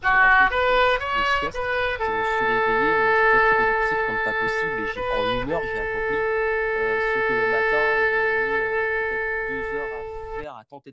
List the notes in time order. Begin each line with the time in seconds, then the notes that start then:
0.02 F#4
0.50 B4
0.99 C#5
1.54 B4
1.99 A4
4.95 B4
5.48 A4